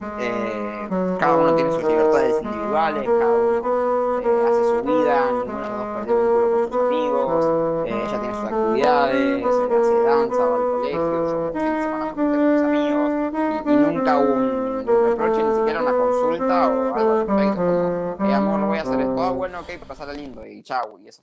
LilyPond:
\new Staff \with { instrumentName = "bassoon" } { \time 4/4 \tempo 4 = 99 gis4. fis8 e4 dis4 | gis4 ais4 b4 ais4 | b4 gis4 ais4 b4 | e4 gis4 a8 b8 cis'8 b8 |
ais4 b4 e4 dis'4 | d'2 dis'8 d'8 c'4~ | c'8 ais8 a4 b4 c'4 | a8 g8 f4 g4 c4 | }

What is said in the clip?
Eh, cada uno tiene sus libertades individuales, cada uno eh, hace su vida, ninguno de los dos perdió vínculo con sus amigos, eh, ella tiene sus actividades, hace danza, va al colegio, yo un fin de semana me junté con mis amigos y, nunca hubo ni, un reproche, ni siquiera una consulta o algo al respecto, es como, amor, voy a hacer esto, ah, bueno, ok, pasará lindo y chau, y eso